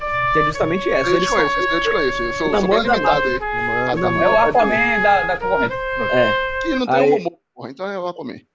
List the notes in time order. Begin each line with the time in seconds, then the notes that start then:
0.00 D5
0.53 C#5
2.83 C5
3.39 G#4
3.96 C#5
4.54 G#4
5.40 A#4
5.69 C5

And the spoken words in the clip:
Que é justamente essa. Eu Eles desconheço, são- esse daí eu desconheço. Eu sou, sou bem da limitado aí. Ah, tá. É o Aquaman da, da concorrente. É. Que não tem Aí- um humor, porra, então é o Aquaman.